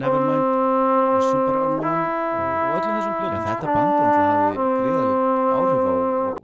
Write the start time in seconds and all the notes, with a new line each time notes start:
0.02 C4
1.82 E4
3.65 D4
4.54 C4